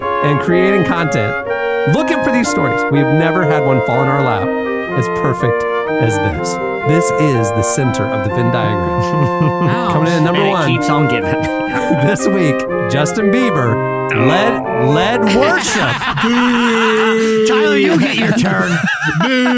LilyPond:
<<
  \new Staff \with { instrumentName = "trumpet" } { \time 4/4 \tempo 4 = 123 cis''4 dis''4 f''4 g''4 | gis''4 f''4 g''4 f''4~ | f''4 dis''2 d''4 | g''4 f''2 g''4~ |
g''4 a''2.~ | a''2 f''4 g''4~ | g''4 dis''4 d''8 dis''16 f''16 d''4 | c''4 dis''4 d''8 c''8 ais'4 | }
  \new Staff \with { instrumentName = "horn" } { \time 4/4 gis'2 cis''2 | c''4 ais'2 c''4 | ais'2 a'4 ais'4~ | ais'4 a'8 ais'8 c''4 d''4 |
c''1~ | c''2 ais'4. c''8 | d''4 c''2 b'4 | g'2 a'4 g'4 | }
  \new Staff \with { instrumentName = "trombone" } { \time 4/4 f'4 gis'2 ais'4 | dis'4 f'4 dis'2 | d'4 dis'8 g'8 f'2 | dis'8 d'8 c'4 f'2 |
e'4 f'2.~ | f'2. dis'4 | d'4 g'4 gis'4 g'8 f'8 | dis'4 c'4 a4 d'4 | }
  \new Staff \with { instrumentName = "tuba" } { \time 4/4 cis'4 c'4 cis'4 ais4 | c'4 d'4 dis'4 a4 | ais4 c'4 f4 ais4 | dis4 f8 g8 a4 ais4 |
c'4 f2.~ | f4 f'4 d'4 dis'4 | b4 c'4 f4 g4 | c4 c'4 fis4 g4 | }
>>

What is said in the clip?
and creating content, looking for these stories, we have never had one fall in our lap as perfect as this. This is the center of the Venn diagram. Coming in at number and it one keeps on giving. this week, Justin Bieber led led worship. Tyler, you get your turn.